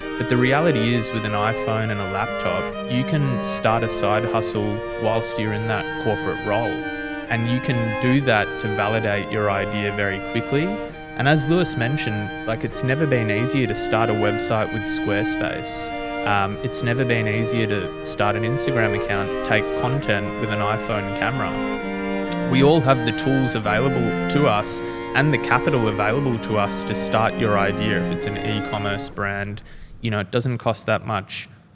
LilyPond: <<
  \new Staff \with { instrumentName = "violin" } { \time 4/4 \tempo 4 = 66 dis''2 f''4 dis''4~ | dis''4 d''4 g''2 | gis''4 g''4 f''2 | g''2 dis''4 f''4 |
g''4 f''4 dis''2 | d''4 dis''4 f''2~ | f''4 g''4 f''4 ais'4~ | ais'4 dis''2 f''4 | }
  \new Staff \with { instrumentName = "violin" } { \time 4/4 ais'4 c''4 d''4 dis''8 cis''8 | c''4 ais'2. | c''4 g'4 c''4 ais'4~ | ais'1~ |
ais'1~ | ais'8 gis'8 g'4 c''4 ais'4~ | ais'2 a'4 f'4~ | f'4 ais'4 gis'2 | }
  \new Staff \with { instrumentName = "viola" } { \time 4/4 g'4. gis'8 ais'2 | f'2 dis'2~ | dis'2. d'4 | dis'2 g'4 f'4 |
dis'4. d'8 g'2 | f'4 dis'2 d'8 c'8 | d'4 dis'4 c'4 cis'4~ | cis'2 c'4 cis'4 | }
  \new Staff \with { instrumentName = "cello" } { \time 4/4 dis'8 d'8 c'4 ais8 gis8 g4 | a4 ais4 dis4 dis'8 d'8 | c'4 ais4 gis4 ais4 | dis2 dis'4 d'4 |
dis'4 ais4 dis2 | ais4 c'8 ais8 gis4 ais8 gis8 | g8 f8 dis4 f4 ais,4 | ais8 gis8 g4 fis8 f8 dis8 cis8 | }
>>